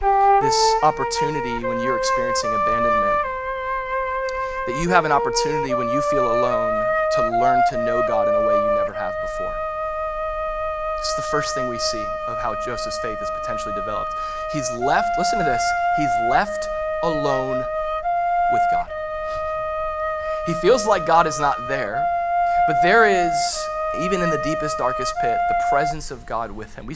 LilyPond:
\new Staff \with { instrumentName = "flute" } { \time 4/4 \tempo 4 = 74 g'8 a'8 ais'4 c''4 d''4 | c''2 ais'4 d''4 | dis''4 f''8 dis''8 d''4 dis''4~ | dis''1~ |
dis''2~ dis''16 f''4.~ f''16~ | f''16 dis''2 f''4 dis''8.~ | dis''2. f''4~ | f''4 dis''2 f''4 | }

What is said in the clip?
this opportunity when you're experiencing abandonment. That you have an opportunity when you feel alone to learn to know God in a way you never have before. It's the first thing we see of how Joseph's faith is potentially developed. He's left, listen to this, he's left alone with God. He feels like God is not there, but there is, even in the deepest, darkest pit, the presence of God with him. We